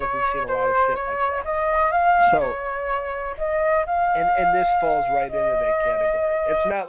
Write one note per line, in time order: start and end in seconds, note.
0.00 0.47 C#5
0.47 0.95 C5
0.95 1.43 C#5
1.44 1.91 D#5
1.91 2.39 F5
2.40 3.36 C#5
3.37 3.85 D#5
3.86 5.28 F5
5.28 6.72 D#5